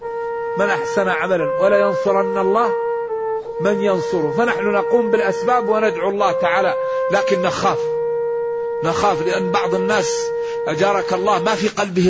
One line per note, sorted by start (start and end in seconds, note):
0.01 1.38 A#4
1.38 2.05 C5
2.05 3.08 A#4
3.08 3.43 A4
3.45 6.18 A#4
6.18 7.55 C5
7.60 11.74 A#4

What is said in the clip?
من أحسن عملا ولا ينصرن الله من ينصره. فنحن نقوم بالأسباب وندعو الله تعالى لكن نخاف. نخاف لأن بعض الناس أجارك الله ما في قلبه